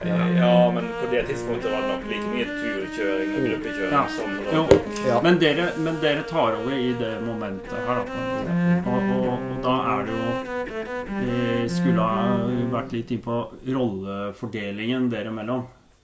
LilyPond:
\new Staff \with { instrumentName = "cello" } { \time 4/4 \tempo 4 = 149 f2 ais4 ais,4 | c'4 gis4 d'4 dis'4~ | dis'4 d'4 dis'8 d'8 c'8 ais8 | gis4 ais2.~ |
ais2. b4 | c'4 f4 g4 c4~ | c4 c'4 b8 a8 b8 g8 | c'4 f4 g4 c4 | }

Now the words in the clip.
Ja. Ja. men på det tidspunktet var det nok like mye turkjøring og gruppekjøring Ja. som roadbook. Ja. Men, dere, men dere tar over i det momentet her, da, på en måte. Ja. Og, og, og da er det jo Vi skulle ha vært litt inn på rollefordelingen dere imellom.